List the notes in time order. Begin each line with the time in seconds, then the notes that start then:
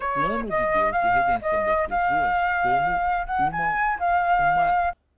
0.00 C#5
0.49 D#5
0.91 F5
1.41 D#5
1.89 F5
3.26 F#5
3.52 G#5
3.99 F5